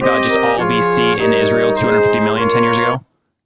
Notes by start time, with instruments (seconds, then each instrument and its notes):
0.00 tuba C4, trombone G4, horn C5, trumpet D#5
0.29 horn A#4
0.57 tuba F3, trombone F4, horn G#4, trumpet C#5
1.18 tuba G3, trombone D#4, horn A#4
1.75 tuba G#3, horn G#4, trumpet C5
2.35 tuba A#3, trombone F4, horn A#4, trumpet C#5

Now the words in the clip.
about just all VC in Israel, 250 million 10 years ago.